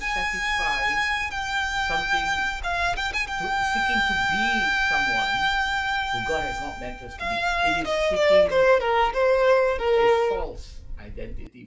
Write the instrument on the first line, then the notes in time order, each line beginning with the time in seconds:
violin
0.00 G#5
1.30 G5
2.63 F5
2.96 G5
3.13 G#5
3.27 G5
7.19 F5
7.84 D#5
8.15 D5
8.50 C5
8.80 A#4
9.13 C5
9.78 A#4